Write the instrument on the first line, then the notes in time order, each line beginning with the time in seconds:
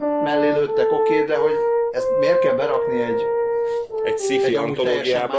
horn
0.00 D4
0.65 A4
1.29 A#4
1.96 C5
2.59 A#4
3.90 A4
4.19 G4